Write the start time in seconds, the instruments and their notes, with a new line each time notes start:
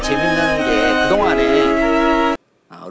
0.00 cello C4, viola D#4, violin D#5 G#5
0.58 violin F#5
1.18 cello C#4, viola E4, violin G#4 E5
1.80 violin A#4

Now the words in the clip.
재밌는 게 그동안에 어,